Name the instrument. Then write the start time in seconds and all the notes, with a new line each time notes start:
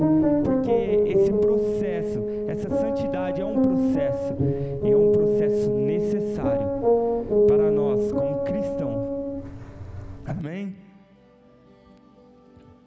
tuba
0.00 D#4
0.22 D4
0.46 C4
0.67 A#3
0.86 G#3
1.11 G3
1.31 G#3
2.70 C#4
3.54 C4
3.94 C#4
4.39 C#3
4.81 G#3
6.42 C#4
6.82 A#3
7.29 G#3
8.12 C#4